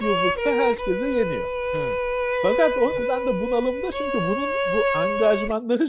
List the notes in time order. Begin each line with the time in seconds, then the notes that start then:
0.00 C#5
0.36 A#4
0.78 B4
3.91 C#5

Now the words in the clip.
yumrukta herkesi yeniyor. Hmm. Fakat o yüzden de bunalımda çünkü bunun bu angajmanları